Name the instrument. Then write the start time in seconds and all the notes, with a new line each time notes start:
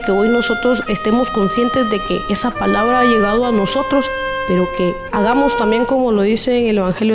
oboe
0.00 F5
0.85 D#5
2.54 D5
3.42 C5
5.11 A#4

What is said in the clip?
que hoy nosotros estemos conscientes de que esa palabra ha llegado a nosotros pero que hagamos también como lo dice en el Evangelio